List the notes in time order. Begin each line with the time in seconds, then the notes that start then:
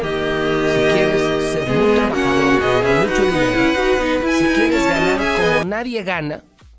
0.00 D#3 A#3 G4 D#5
1.66 G#3 B3 G#4
2.11 A#3 C#4 F#4 F#5
2.60 B3 G#4 D#5
2.82 C#4 B4 E5
3.02 D#4 F#5
3.09 F#4
3.29 B3 D#4
3.53 C#4 E4
3.74 D#4 F#4
3.96 B3 D#4
4.22 E4 G#5
4.46 D#4
4.71 C#4 C#5 A5
4.94 F#4 D#5
5.16 G#4 E5 G#5
5.39 B3 D#5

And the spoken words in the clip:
Si quieres ser muy trabajador, ganar mucho dinero, si quieres ganar como nadie gana,